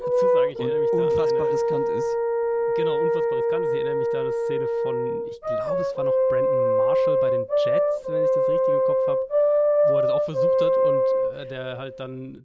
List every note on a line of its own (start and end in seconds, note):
0.00 0.52 B4
0.55 5.42 A#4
5.42 5.67 D#5
5.67 5.93 C#5
5.95 7.48 C5
7.48 8.00 D5
8.03 9.29 C5
9.29 10.33 D5
10.33 11.36 C5